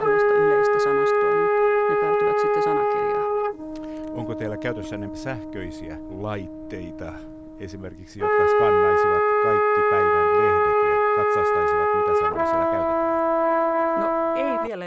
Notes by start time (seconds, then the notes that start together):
0.00 G#4
3.52 D#4
8.20 G#4
12.34 E4